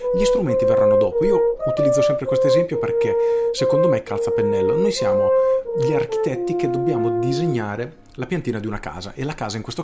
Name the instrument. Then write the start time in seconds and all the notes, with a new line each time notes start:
horn
0.00 B4
0.45 C5
1.11 A#4
1.59 D#5
1.77 D5
2.24 C5
2.71 A#4
3.57 C5
4.07 A#4
4.96 C5
5.65 A#4
6.08 A4
6.32 F4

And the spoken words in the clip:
Gli strumenti verranno dopo. Io utilizzo sempre questo esempio perché secondo me calza pennello. Noi siamo gli architetti che dobbiamo disegnare la piantina di una casa e la casa in questo